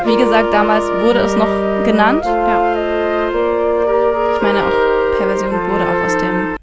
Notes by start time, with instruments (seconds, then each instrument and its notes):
0.00 bassoon A#3, clarinet F4, oboe A#4, flute D5
0.59 bassoon G#3
1.10 bassoon G3, clarinet G4, flute D#5
2.21 bassoon A3, clarinet F4, oboe C5, flute F5
2.75 flute D#5
3.32 bassoon A#3, flute D5
3.85 clarinet G4, oboe A#4
4.12 clarinet G#4
4.39 bassoon D#3, clarinet G4, flute C5
5.49 bassoon F3, clarinet F4, oboe A4
6.02 clarinet D#4